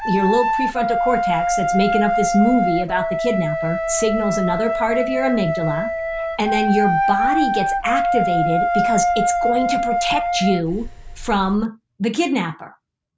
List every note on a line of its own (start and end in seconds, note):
0.00 0.71 A5
0.74 2.86 F5
2.87 6.40 E5
6.43 7.82 G5
7.82 10.65 F5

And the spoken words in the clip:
Your little prefrontal cortex that's making up this movie about the kidnapper signals another part of your amygdala and then your body gets activated because it's going to protect you from the kidnapper.